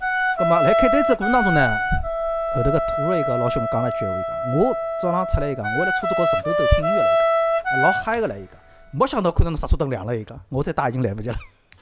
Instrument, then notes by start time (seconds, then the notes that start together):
clarinet
0.00 F#5
0.36 E5
1.20 F#5
2.00 E5
5.62 F#5
6.01 E5
6.43 D5
6.81 E5
7.64 F#5